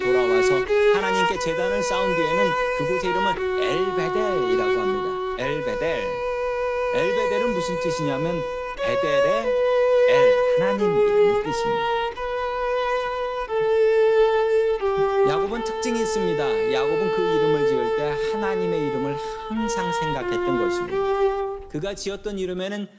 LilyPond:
\new Staff \with { instrumentName = "violin" } { \time 4/4 \tempo 4 = 89 fis'4 gis'8 ais'8 b'2~ | b'8 ais'8 fis'2. | b'1~ | b'4 cis''4 b'2 |
gis'4 ais'4 b'2 | a'2 g'4 a'4~ | a'1~ | a'4 ais'4 f'4 g'4 | }